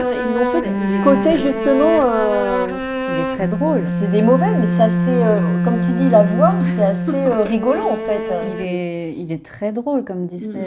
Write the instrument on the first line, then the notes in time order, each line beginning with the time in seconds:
cello
0.00 B3
0.63 G3
1.37 A3
2.01 B3
2.69 C4
3.38 F3
7.32 A3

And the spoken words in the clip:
ils l'ont fait côté justement il est très drôle. C'est des mauvais, mais c'est assez, euh, comme tu dis, la voix, c'est assez euh, rigolant en fait. Il est, il est très drôle comme Disney.